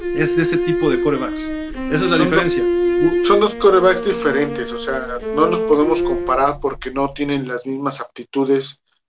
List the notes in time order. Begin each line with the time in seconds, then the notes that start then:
0.00 F4
1.13 D#4
1.74 C4
2.32 F4
3.44 A#3
5.21 A3
5.81 F3